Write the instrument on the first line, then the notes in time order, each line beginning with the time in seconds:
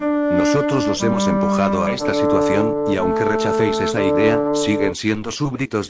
bassoon
0.00 D4
0.99 G3
1.98 D3
2.97 A3
3.93 D3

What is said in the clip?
Nosotros los hemos empujado a esta situación, y aunque rechacéis esa idea, siguen siendo súbditos